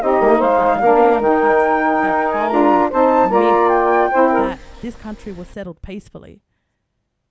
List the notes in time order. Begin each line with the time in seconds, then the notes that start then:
0.00 C4 D#4 G4 D#5
0.19 A#3
0.37 G#3 C5 F5
0.80 A#3 D4 A#4
1.19 D#3 D#4 G5
1.99 D#4
2.30 G#5
2.48 D4 F4 A#5
2.89 C4 D#4 C5 A5
3.29 A#3 F4 D5 A#5
3.68 G5
4.10 C4 E4 C5
4.31 A#4